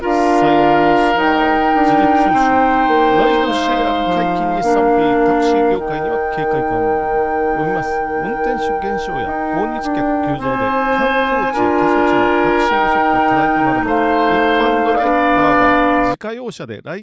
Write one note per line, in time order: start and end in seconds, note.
0.00 1.15 D4
0.00 1.14 F4
0.00 2.32 A#4
0.00 1.18 F5
1.14 4.61 D#4
1.14 1.73 D#4
1.14 3.46 G5
1.74 2.31 D4
2.32 2.87 C4
2.32 4.60 C5
2.87 3.45 A#3
3.46 4.05 G#3
3.46 5.77 F5
4.05 4.62 F3
4.60 5.77 A#3
4.60 5.78 D4
4.60 10.37 A#4
5.77 9.23 D#3
5.77 11.55 D#4
5.77 10.40 G5
9.25 9.82 D#4
9.82 10.37 D4
10.37 11.53 C4
10.37 11.53 C5
10.37 12.69 G#5
11.53 12.69 D4
11.53 12.69 F4
11.53 13.83 A#4
12.69 15.00 D#4
12.69 13.83 D#4
12.69 13.84 G5
13.83 14.98 A3
13.83 14.98 C5
13.83 16.14 F5
14.98 16.14 B3
14.98 16.14 D4
14.98 16.13 D5